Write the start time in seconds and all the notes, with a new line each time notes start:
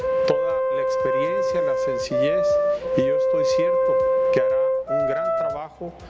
0.00 C5
2.10 D5
2.81 C5
4.87 E5